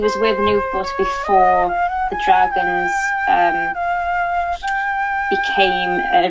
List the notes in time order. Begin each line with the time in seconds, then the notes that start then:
0.01 C5
0.82 C#5
1.23 D#5
1.68 F5
1.88 F#5
2.10 G#5
2.50 G5
3.73 F5
4.61 G5